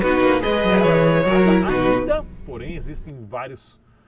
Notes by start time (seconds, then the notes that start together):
0.00 B3 D#4 F#4 B4
0.20 A#3
0.40 G#3 G#4 B4 D#5
0.64 F#3
0.82 E3 C#5
1.24 F#3 F#4 A#4
1.45 E4
1.66 B2 D#4 F#4 B4